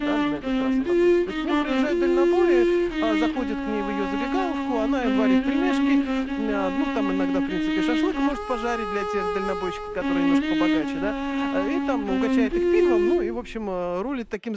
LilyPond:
\new Staff \with { instrumentName = "viola" } { \time 4/4 \tempo 4 = 144 d'4 c'4 f'4 dis'8 d'8 | c'8 f'2~ f'8 dis'4 | cis'1 | c'4 cis'4. c'8 cis'4~ |
cis'2 dis'4. cis'8 | gis'1 | cis'4 dis'4 cis'2~ | cis'4 c'4 f'2 | }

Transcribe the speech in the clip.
да, на этой трассе находится. То есть мимо проезжают дальнобои, а, заходят к ней в ее забегаловку, духовку, она им варит пельмешки, а, ну, там иногда, в принципе, шашлык может пожарить для тех дальнобойщиков, которые немножко побогаче, да, а, и там угощает их пивом, ну, и, в общем, а, рулит таким